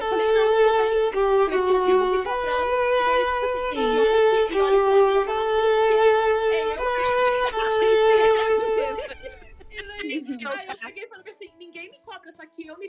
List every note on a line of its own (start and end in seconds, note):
0.00 1.12 A4
1.14 1.51 G4
1.51 2.25 F#4
2.25 3.74 B4
3.74 4.49 A4
4.53 5.26 G4
5.26 6.76 A4
6.78 7.51 B4
7.51 9.01 A4